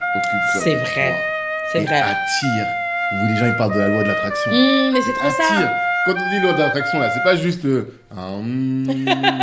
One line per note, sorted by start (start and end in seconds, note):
0.00 0.60 F5
0.60 1.84 D#5
1.86 2.42 G5
2.42 3.65 F5
3.68 4.29 D#5
4.29 4.91 D5
4.92 5.54 C5
5.55 6.15 F5
6.15 6.77 G5
6.78 7.40 F5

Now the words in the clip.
Occupe-toi C'est vrai. C'est vrai. attire. Vous, les gens, ils parlent de la loi de l'attraction. Hmm, mais c'est trop ça. Attire. Quand on dit loi de l'attraction, là, c'est pas juste euh, ah, hum,